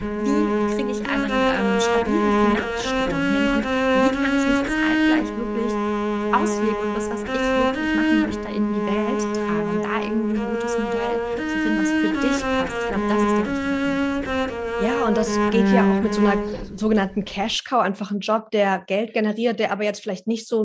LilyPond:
\new Staff \with { instrumentName = "cello" } { \time 4/4 \tempo 4 = 116 gis2 cis'8 c'8 ais4 | gis4 ais8 c'8 cis'4 c'4 | cis'4 dis'4 gis2~ | gis2 c'4 dis'4 |
gis1 | ais2 dis'4. cis'8 | c'8 ais8 gis4 cis'4. c'8 | ais4. gis8 g4 gis4 | }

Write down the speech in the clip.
Wie kriege ich einen ähm, stabilen Finanzstrom hin und wie kann ich mich zeitgleich wirklich ausleben und das, was ich wirklich machen möchte, in die Welt tragen und da irgendwie ein gutes Modell zu finden, was für dich passt. Ich glaube, das ist der richtige Ansatz. Ja, und das geht ja auch mit so einer sogenannten Cash Cow, einfach ein Job, der Geld generiert, der aber jetzt vielleicht nicht so